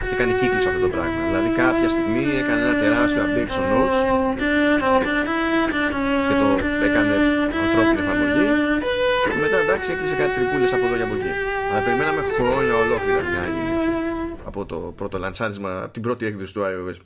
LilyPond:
\new Staff \with { instrumentName = "cello" } { \time 4/4 \tempo 4 = 134 fis'2 e'2~ | e'4 d'2~ d'8. c'16~ | c'4.~ c'16 d'4 c'8 d'8 e'16~ | e'8. d'8 cis'4. d'4~ d'16~ |
d'8. e'4 d'2 b'16~ | b'8. a'4 fis'2~ fis'16~ | fis'4 g'2~ g'8 a'16 ais'16 | a'4 g'8 f'8 e'2 | }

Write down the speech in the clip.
Και κάνει κύκλο αυτό το πράγμα. Δηλαδή κάποια στιγμή έκανε ένα τεράστιο update στο Notes και το έκανε ανθρώπινη εφαρμογή και μετά εντάξει έκλεισε κάτι τρυπούλες από εδώ και από εκεί. Αλλά περιμέναμε χρόνια ολόκληρα για να γίνει αυτό. Από το πρώτο λανσάρισμα, την πρώτη έκδοση του iOS.